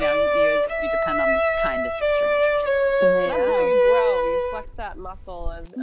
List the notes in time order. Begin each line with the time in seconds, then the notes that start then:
0.00 D5
0.69 E5
2.00 D5
2.65 C#5
3.31 B4